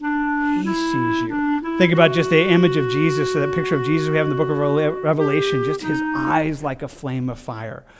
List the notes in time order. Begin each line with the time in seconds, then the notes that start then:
0.00 D4
0.64 E4
1.28 D4
1.61 E4
1.91 F#4
5.16 G4
5.80 D#4